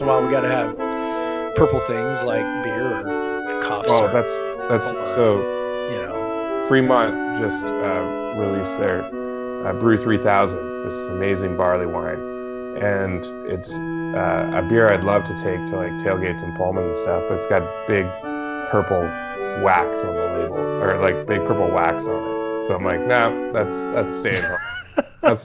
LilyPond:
<<
  \new Staff \with { instrumentName = "clarinet" } { \time 4/4 \tempo 4 = 79 a'4 e''4. fis''8 g''4 | fis''4 e''4 fis''8 e''8 d''4 | e''4 fis''4 e''2 | dis''1~ |
dis''2 gis''2~ | gis''2 e''2 | fis''4 g''8 fis''8 e''4 d''4 | e''4 cis''4 b'4 a'4 | }
  \new Staff \with { instrumentName = "saxophone" } { \time 4/4 e'4 a'4 c''4 b'4 | a'8 b'8 cis''2 b'4 | a'8 g'8 fis'4 b'4 cis''4 | b'1~ |
b'1~ | b'2 cis''2 | d''2~ d''8 cis''8 a'4 | b'4 a'4 fis'2 | }
  \new Staff \with { instrumentName = "clarinet" } { \time 4/4 c'8 d'8 e'4 a'4 d'8 e'8 | fis'8 gis'8 a'8 g'8 fis'2 | e'4 d'2 cis'4 | fis'1~ |
fis'2 e'2~ | e'2. a'4~ | a'4 b'4 e'8 a'16 g'16 fis'4 | e'2 d'4 cis'4 | }
  \new Staff \with { instrumentName = "tuba" } { \time 4/4 a8 b8 c'8 b8 a4 b8 cis'8 | d'4 a4 ais4 b4 | cis'4 d'4 gis4 ais4 | b1~ |
b2 e2~ | e2 a2 | d'8 cis'8 b8 g8 a4 d4 | gis4 a4 b4 fis4 | }
>>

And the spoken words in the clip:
in a while we got to have purple things like beer or cough. Well, that's that's or, so. You know, Fremont just uh, released their uh, Brew 3000. This amazing barley wine, and it's uh, a beer I'd love to take to like tailgates and Pullman and stuff, but it's got big purple wax on the label or like big purple wax on it. So I'm like, no, nah, that's that's staying home. that's